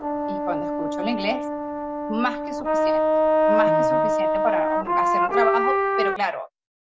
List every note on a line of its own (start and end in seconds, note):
0.00 2.64 D4
2.64 4.84 D#4
4.85 5.29 F4
5.31 6.16 G4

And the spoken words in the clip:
Y cuando escucho el inglés, más que suficiente, más que suficiente para um, hacer un trabajo, pero claro,